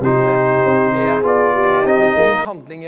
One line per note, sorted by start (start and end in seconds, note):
0.00 0.61 C3
0.00 1.22 D#4
0.00 0.93 G4
0.00 1.25 C5
0.64 1.22 C4
0.94 1.53 G#4
1.22 1.84 B3
1.22 1.84 F4
1.22 1.86 D5
1.53 2.14 G4
1.84 2.15 C4
1.84 2.45 D#4
1.84 2.45 D#5
2.14 2.45 A#3
2.14 2.29 G#4
2.31 2.45 A#4